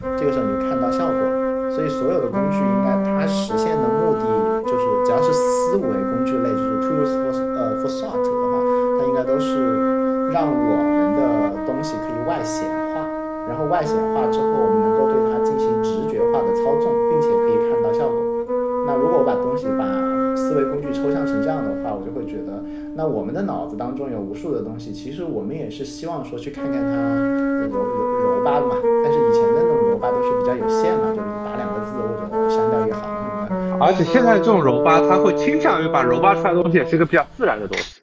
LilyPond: \new Staff \with { instrumentName = "bassoon" } { \time 4/4 \tempo 4 = 52 c'2 g4 a4 | b4 c'2 b4 | c'4 d'4 dis'2 | a2 ais2 |
b4 c'4 cis'4 d'4~ | d'2. cis'4 | b4 ais4 b8 a8 gis4 | a8 gis8 fis8 e8 d4 e4 | }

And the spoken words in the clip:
这个时候你就看到效果。所以所有的工具应该它实现的目的就是，只要是思维工具类，就是 tools for 呃 for thought 的话，它应该都是 让我们的东西可以外显化，然后外显化之后，我们能够对它进行直觉化的操纵，并且可以看到效果。那如果我把东西把思维工具抽象成这样的话，我就会觉得，那我们的脑子当中有无数的东西，其实我们也是希望说去看看它。揉揉揉吧嘛，但是以前的那种揉吧都是比较有限嘛，就是打两个字或者删掉一行什么的。而且现在这种揉吧，它会倾向于把揉吧出来的东西也是一个比较自然的东西。